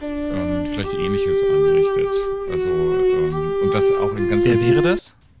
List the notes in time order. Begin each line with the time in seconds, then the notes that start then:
0.00 D4
0.83 G4
2.48 F#4
3.31 G4
4.17 F4